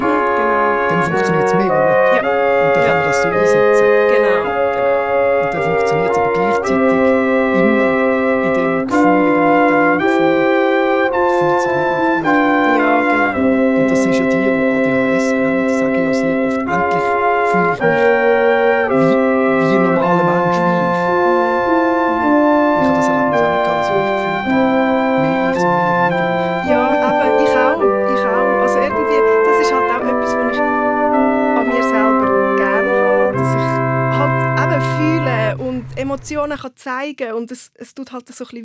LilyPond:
<<
  \new Staff \with { instrumentName = "trumpet" } { \time 4/4 \tempo 4 = 54 cis''4. dis''8 f''4 dis''4 | f''2 e''2 | f''4 g''4 a''4 g''8 f''8 | e''2. f''4 |
g''4 e''4 a''2~ | a''4 g''2 a''8 g''8~ | g''4 d''4 c''4 d''4 | e''4 d''4 c''2 | }
  \new Staff \with { instrumentName = "horn" } { \time 4/4 gis'4 ais'8 c''8 cis''4 c''4 | cis''4 ais'4 c''2 | b'4 c''2 b'4 | c''2. gis'4 |
cis''4 c''2. | d''2 c''2 | d''8 c''8 b'4 a'4 g'4~ | g'1 | }
  \new Staff \with { instrumentName = "trombone" } { \time 4/4 f'4 fis'4 gis'2~ | gis'4 g'8 f'8 g'2 | f'4 g'4 f'8 e'8 f'4 | g'2. f'4 |
ais'4 g'4 f'2~ | f'2 e'4 f'8 e'8 | d'4 g'8 f'8 e'8 f'8 e'8 d'8~ | d'8 c'4 b8 e'2 | }
  \new Staff \with { instrumentName = "tuba" } { \time 4/4 cis'4 fis4 cis'4 gis4 | cis'2 c'2 | d'4 e'4 f'8. e'16 d'4 | c'2. cis'4 |
ais4 c'4 f4 f'8 e'8 | d'8 c'8 ais8 g8 c'4 f4 | b8 a8 g4 a4 b4 | c'4 g4 c2 | }
>>